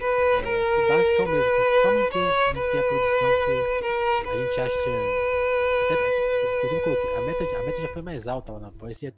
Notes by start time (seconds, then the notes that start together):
0.00 B4
0.44 A#4
1.25 B4
2.11 C#5
2.55 B4
3.81 A#4
4.24 B4